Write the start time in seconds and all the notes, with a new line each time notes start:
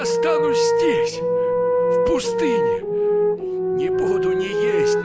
0.00 A#4
1.12 B4
2.23 A#4
2.81 G#4
3.38 F#4
4.49 G#4